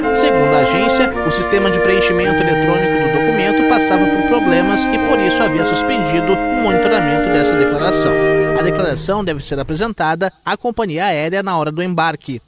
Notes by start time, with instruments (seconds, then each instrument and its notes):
0.00 tuba A3, cello C4, viola C5, trumpet F5
1.11 tuba A#3, cello F4, viola A#4, trumpet D5
2.23 tuba D#3, cello D#4, trumpet G5
3.34 tuba D#4
3.90 tuba D4
4.42 tuba C4, viola C5
5.01 tuba A#3
5.55 tuba G#3, trumpet F5
6.67 tuba A#3, cello D4, viola A#4
7.24 viola G#4
7.77 tuba D#3, cello A#3, viola G4, trumpet D#5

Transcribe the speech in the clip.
Segundo a agência, o sistema de preenchimento eletrônico do documento passava por problemas e por isso havia suspendido o monitoramento dessa declaração. A declaração deve ser apresentada à companhia aérea na hora do embarque.